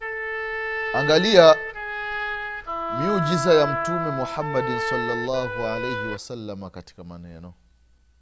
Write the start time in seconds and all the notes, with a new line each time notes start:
0.00 A4
1.74 G#4
2.66 E4
4.39 A4
5.32 B4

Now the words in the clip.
angalia miujiza ya mtume muhammadin salllahu alaihi wasalama katika maneno